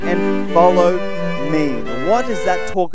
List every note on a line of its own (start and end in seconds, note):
0.00 0.47 G3
0.00 0.46 B3
0.00 0.46 D4
0.00 0.45 G4
0.47 0.94 F#3
0.47 0.89 D4
0.47 0.90 A4
0.47 1.84 D5
0.89 1.14 G3
0.89 2.28 G4
0.89 1.83 B4
1.14 1.37 F3
1.39 1.62 E3
1.62 1.85 D3
1.84 2.07 C3
1.84 2.74 C5
1.84 2.29 E5
2.07 2.30 C4
2.29 2.54 B3
2.29 2.74 A4
2.29 2.74 F#5
2.54 2.74 A3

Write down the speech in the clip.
and follow me. Now, what does that talk